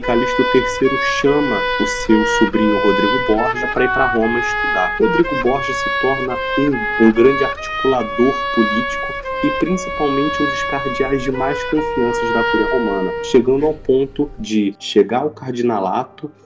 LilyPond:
\new Staff \with { instrumentName = "oboe" } { \time 4/4 \tempo 4 = 143 b'2 cis''4 b'4~ | b'4 ais'4 b'2 | a'8 gis'8 fis'4 gis'2 | ais'8 c''8 cis''2 c''4 |
gis'4 cis''4 dis''4 cis''4~ | cis''2 c''4 cis''4~ | cis''2. b'4 | ais'1 | }